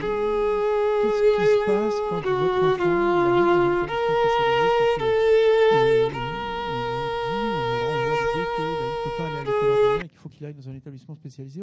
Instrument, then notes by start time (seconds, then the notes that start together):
violin
0.00 G#4
2.24 F#4
2.78 F4
3.87 A#4
4.98 A4
6.13 A#4
9.44 G#4